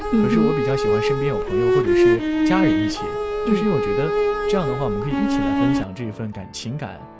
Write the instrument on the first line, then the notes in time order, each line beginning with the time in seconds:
viola
0.00 G#4
1.47 F#4
1.85 F4
2.18 D#4
2.95 G#4
5.10 C#4